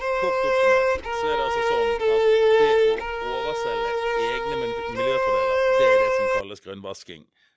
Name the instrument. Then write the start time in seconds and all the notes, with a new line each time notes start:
violin
0.00 C5
1.04 A#4
1.99 A4
2.99 A#4
4.95 C5